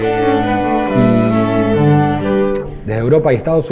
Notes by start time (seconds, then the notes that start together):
0.00 D4 A4 F#5
0.21 C#4
0.41 B3 B4
0.63 A3
0.86 G3 E5
1.30 A3 C#4 A4
1.74 D3 D4 F#5
2.17 G3 G4 B4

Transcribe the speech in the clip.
y mm, desde Europa y Estados